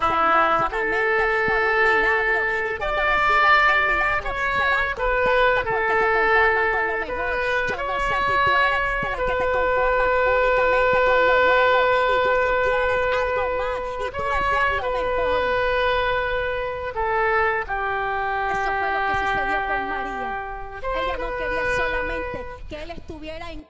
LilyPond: \new Staff \with { instrumentName = "oboe" } { \time 4/4 \tempo 4 = 85 e'4 a'2. | d''2 cis''4 b'4 | a'2 b'4 cis''4~ | cis''4 b'2.~ |
b'1 | cis''4 b'2. | a'4 g'2.~ | g'4. c''8 b'2 | }